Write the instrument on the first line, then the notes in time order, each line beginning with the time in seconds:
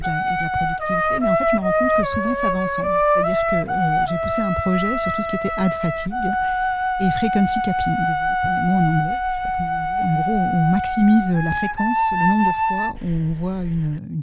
flute
0.01 F#5
0.79 D#5
1.20 E5
1.61 D#5
2.02 C#5
2.82 D5
3.23 E5
3.67 F#5
4.06 E5
6.09 F#5
11.33 G#5
11.75 A5